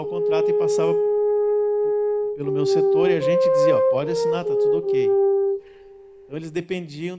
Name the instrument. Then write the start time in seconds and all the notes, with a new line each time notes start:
horn
0.00 G#4
2.42 G4
3.19 C5
4.00 A#4
4.42 G#4
4.81 G4